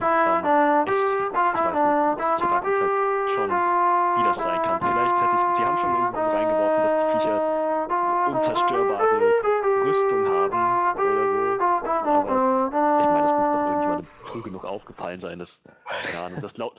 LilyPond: \new Staff \with { instrumentName = "trombone" } { \time 4/4 \tempo 4 = 137 e'4 d'4 g'4 f'8 e'8 | d'4 e'8 f'8 g'2 | f'2 e'4 f'4~ | f'2 dis'2~ |
dis'2 f'4 dis'8 f'8 | g'8 a'8 ais'8 gis'8 g'2 | f'4 g'4. f'8 e'8 d'8 | c'4 d'2. | }